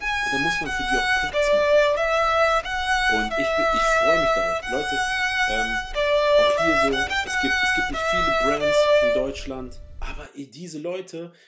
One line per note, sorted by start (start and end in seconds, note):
0.00 0.65 G#5
0.65 1.31 F#5
1.33 1.96 D5
1.96 2.62 E5
2.64 3.30 F#5
3.30 4.61 E5
4.61 5.93 F#5
5.94 6.57 D5
6.57 6.90 E5
6.92 7.08 F#5
7.09 7.26 G5
7.26 7.92 F#5
7.93 8.59 E5
8.59 9.25 D5